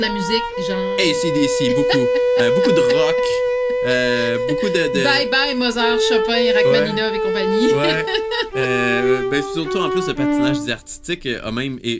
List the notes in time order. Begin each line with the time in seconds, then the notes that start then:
0.00 A#4
0.52 B4
5.78 A4
6.33 B4
6.87 A4
8.50 G4
9.65 F#4
10.15 D4